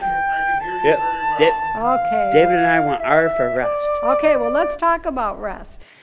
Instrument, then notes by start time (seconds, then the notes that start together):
flute
0.00 G5
0.59 A5
1.82 F5
2.98 E5
3.61 D5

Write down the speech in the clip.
can, I can hear you Yep. very well. Da- Okay. David and I want R for rest. Okay, well, let's talk about rest.